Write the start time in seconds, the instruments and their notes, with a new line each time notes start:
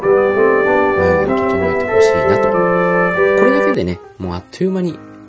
0.00 tuba G3, trombone B3, horn G4, trumpet D5
0.34 tuba A3, trombone C4
0.64 tuba B3, trombone D4
0.95 tuba G3, trombone B3
1.26 tuba C4, trombone C4, trumpet E5
1.59 tuba B3, trombone E4
1.87 tuba A3, trombone A4, horn C5
2.22 tuba G3
2.52 tuba F3, trumpet D5
3.14 tuba G3, trombone G4, horn B4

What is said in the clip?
眉毛を整えてほしいなと。これだけでね、もうあっという間に